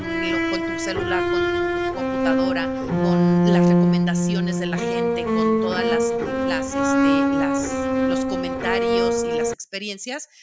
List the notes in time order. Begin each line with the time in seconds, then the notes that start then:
0.00 E4
0.98 F4
1.93 C4
2.90 F3
4.78 A#3
5.25 A3
5.74 A#3
6.25 C4
6.69 C#4
7.65 C4
8.61 A#3